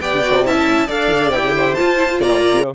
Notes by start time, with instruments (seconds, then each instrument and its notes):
0.00 cello B3, viola G4, violin D5 G5
0.23 viola F#4
0.44 cello C#4, viola E4, violin E5 A5
0.86 cello D4, viola A4, violin D5 F5
1.31 cello E4, viola G4, violin G5
1.56 violin C5
1.74 viola F4, violin A5
1.81 cello F4
1.96 viola E4
2.09 viola F4
2.20 cello A#3, violin D5 A#5